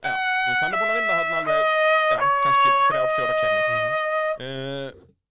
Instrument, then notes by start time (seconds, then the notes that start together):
trumpet
0.03 F#5
0.72 E5
1.45 D#5
2.19 C#5
2.90 D#5